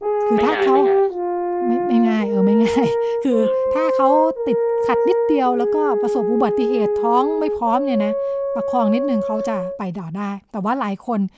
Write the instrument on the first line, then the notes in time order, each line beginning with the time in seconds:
horn
0.00 G#4
0.57 G4
1.09 F4
2.19 A#4
3.29 C5
4.35 A#4
5.43 G#4
7.63 C#5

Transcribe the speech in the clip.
คือถ้าเขาไม่ไม่ง่าย เออไม่ง่ายคือถ้าเขาติดขัดนิดเดียว แล้วก็ประสบอุบัติเหตุท้องไม่พร้อมเนี่ยนะประคองนิดนึงเขาจะไปด่อได้ แต่ว่าหลายคน